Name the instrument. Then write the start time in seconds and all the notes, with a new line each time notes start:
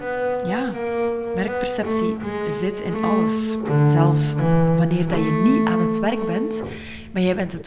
double bass
0.00 B3
0.73 A#3
1.46 B3
1.85 A3
2.22 G#3
2.94 A3
3.69 D3
4.39 E3
5.14 A3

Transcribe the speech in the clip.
ja, merkperceptie zit in alles. Zelf wanneer dat je niet aan het werk bent, maar jij bent het